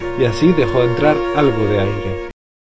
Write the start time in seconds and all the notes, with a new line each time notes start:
0.00 A#2 F4 A#4 C#5
1.13 A#3